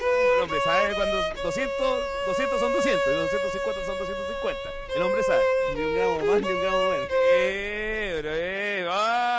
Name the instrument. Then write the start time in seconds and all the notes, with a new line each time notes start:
violin
0.00 B4
0.48 C#5
0.89 D#5
1.35 C#5
4.89 C5
5.75 A#4
6.20 G#4
6.42 C#5
7.09 C5